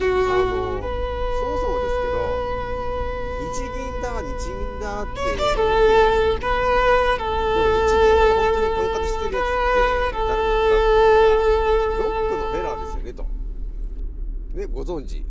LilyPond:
\new Staff \with { instrumentName = "violin" } { \time 4/4 \tempo 4 = 148 fis'2 b'2~ | b'1~ | b'1~ | b'8. cis''8 d''8 a'2 b'16~ |
b'4.~ b'16 a'2~ a'16~ | a'2. b'4~ | b'4 a'2.~ | a'1 | }